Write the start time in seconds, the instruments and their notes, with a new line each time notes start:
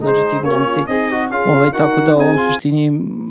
0.00 tuba G#3, trombone D#4, horn G#4
0.06 trumpet C5
0.43 tuba A#3, trombone C#4, horn F#4, trumpet C#5
0.65 horn F4
0.86 tuba C4, horn D#4, trombone G#4, trumpet D#5
1.11 trombone F#4
1.29 tuba C#4, trombone F4, horn G#4, trumpet F5
1.72 tuba D#4, trombone F#4, horn A#4, trumpet F#5
2.16 tuba C4, trombone D#4, horn G#4, trumpet G#5
2.37 trombone F4